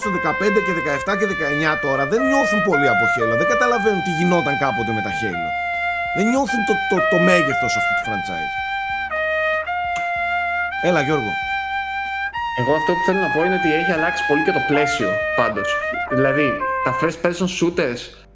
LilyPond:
\new Staff \with { instrumentName = "trumpet" } { \time 4/4 \tempo 4 = 112 c''2 d''2 | dis''4 f''4 d''4 g''4~ | g''2 f''2 | g''4 dis''4 f''4 g''4~ |
g''4 dis''4 f''2 | g''2. ais''4~ | ais''8 gis''8 g''4 gis''4 g''8 f''8 | dis''4 d''8 dis''16 f''16 d''4 c''4 | }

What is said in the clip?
το 15 και 17 και 19 τώρα, δεν νιώθουν πολύ από Halo. Δεν καταλαβαίνουν τι γινόταν κάποτε με τα Halo. Δεν νιώθουν το, το, το μέγεθος αυτού του franchise. Έλα Γιώργο. Εγώ αυτό που θέλω να πω είναι ότι έχει αλλάξει πολύ και το πλαίσιο πάντως. Δηλαδή, τα first person shooters